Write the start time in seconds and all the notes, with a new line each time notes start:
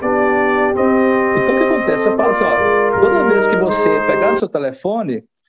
0.00 B3 D4 G4 D5
0.73 C4 D#5
1.83 A4
2.17 A#3 A#4 D5
2.24 F4
2.58 G#3
2.92 G3 A#4
3.33 D#4
3.67 G#3 G#4 C5
4.08 G4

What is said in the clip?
Então, o que acontece? Eu falo assim, ó, toda vez que você pegar no seu telefone,